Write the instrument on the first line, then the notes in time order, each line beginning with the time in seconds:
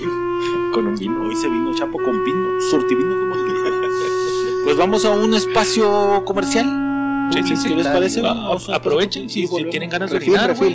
clarinet
0.00 F4
1.04 E4
1.94 F#4
6.33 C#4